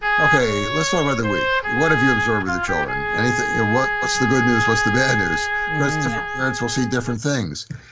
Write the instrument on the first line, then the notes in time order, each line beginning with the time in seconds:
oboe
0.01 G#4
0.40 C#5
1.22 C5
1.63 G#4
2.46 F4
2.67 G4
2.87 G#4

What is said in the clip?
okay, let's talk about the week. What have you observed with the children? Anything? You know, what What's the good news? What's the bad news? Because different parents will see different things.